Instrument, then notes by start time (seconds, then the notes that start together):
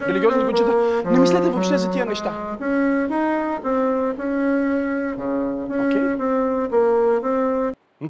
bassoon
0.00 C#4
0.28 C4
0.51 A#3
1.03 F3
1.54 F#3
2.05 G#3
2.59 C#4
3.09 D#4
3.63 C4
4.17 C#4
5.17 C#3
5.68 C#4
6.17 C4
6.71 A#3
7.21 C4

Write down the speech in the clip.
Религиозните го четат. Не мислете въобще за тия неща. Окей. Okay. Но